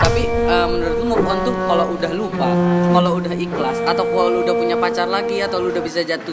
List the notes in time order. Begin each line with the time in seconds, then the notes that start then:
0.00 A#3
1.18 F#3
2.35 F3
3.56 A#3